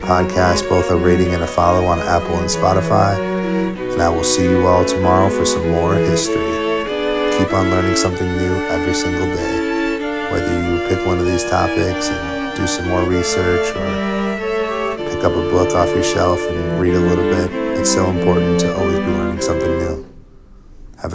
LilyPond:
<<
  \new Staff \with { instrumentName = "violin" } { \time 4/4 \tempo 4 = 96 cis''2 dis''2 | cis''2 b'2~ | b'2 cis''4 d''4 | e''4 fis''2 a''4 |
f''2 gis''4 g''4~ | g''4 f''4 e''2 | d''2. a'4 | c''4 d''2 c''4 | }
  \new Staff \with { instrumentName = "violin" } { \time 4/4 ais'8 b'8 cis''2 b'4~ | b'4 ais'4 fis'2 | e'8 fis'8 gis'4 a'4 gis'4 | a'1~ |
a'4 d''2.~ | d''8 cis''8 d''2 cis''4 | a'2. f'4 | e'4 a'4 g'8 f'8 e'4 | }
  \new Staff \with { instrumentName = "viola" } { \time 4/4 fis'2~ fis'8 dis'8 gis'4~ | gis'4 fis'8 e'8 dis'4. cis'8 | b4 e'2 d'4 | e'4 d'2 e'4 |
d'8 f'2 e'8 d'8 cis'8 | d'8 e'8 a'4 ais'4 a'8 g'8 | f'2. d'4 | c'2 b4 g4 | }
  \new Staff \with { instrumentName = "cello" } { \time 4/4 fis8 gis8 ais8 fis8 b8 ais8 gis8 fis8 | e4 fis4 b,4 b8 a8 | gis4 e4 a4 b4 | cis'4 d'2 cis'4 |
d'4 ais2.~ | ais4 a4 g4 a4 | d2~ d8 e8 f8 g8 | a8 g8 f4 g4 c4 | }
>>